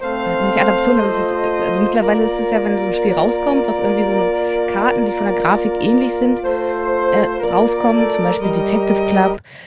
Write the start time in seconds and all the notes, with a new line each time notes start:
0.00 A3 C4 C5 F5
0.97 F4 D#5
1.99 A#3 A#4 D5
6.42 A3 C5
7.39 A#3 A#4 D5
7.91 A3
8.38 G3 G4 D#5